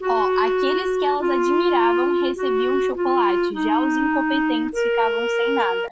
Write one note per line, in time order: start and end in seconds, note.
0.00 1.18 F#4
1.18 2.35 F4
2.35 2.94 F#4
2.94 3.52 F4
3.52 4.70 D#4
4.72 5.88 A#4